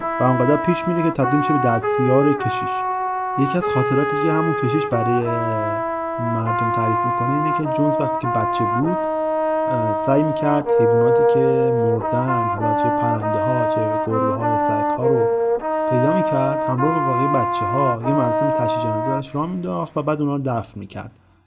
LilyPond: \new Staff \with { instrumentName = "trombone" } { \time 4/4 \tempo 4 = 100 e'2 fis'4 gis'4 | fis'2 gis'2~ | gis'16 fis'8 e'2 f'4~ f'16~ | f'8. dis'4 f'4 dis'4~ dis'16~ |
dis'4.~ dis'16 ais2~ ais16 | dis'8 f'8 d'4 dis'4. c'8 | d'4 ais4 dis'2 | f'2 dis'2 | }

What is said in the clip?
و اونقدر پیش میره که تبدیل میشه به دستیار کشیش. یکی از خاطراتی که همون کشیش برای مردم تعریف می‌کنه اینه که جونز وقتی که بچه بود سعی می‌کرد حیواناتی که مردن حالا چه پرنده ها چه گربه ها یا سگ ها رو پیدا می‌کرد همراه با بقیه بچه ها یه مراسم تشییع جنازه براش راه مینداخت و بعد اونا رو دفن می‌کرد.